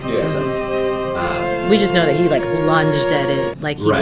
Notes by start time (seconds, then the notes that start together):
0.00 C4 G4 C5 D#5
1.19 A3 F4 F5
2.36 A#3 A#4 C#5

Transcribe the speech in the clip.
Yeah. So, uh, We just know that he like lunged at it like he Right.